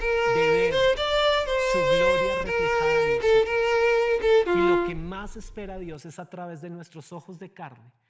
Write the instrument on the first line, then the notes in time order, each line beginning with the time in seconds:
violin
0.00 A#4
0.71 C5
0.96 D5
1.46 C5
2.45 A#4
3.22 A4
3.45 A#4
4.21 A4
4.46 F4